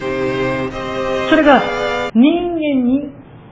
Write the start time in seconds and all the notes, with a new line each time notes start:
0.00 C3 D#4 G4 C5
0.71 C4 G4 C5 D#5
1.41 B3 G#4 D5 F5